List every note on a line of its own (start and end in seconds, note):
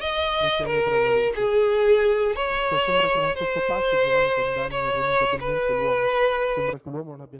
0.00 0.65 D#5
0.65 1.32 A#4
1.35 2.35 G#4
2.35 3.35 C#5
3.35 4.69 C5
4.71 5.38 C#5
5.40 6.74 B4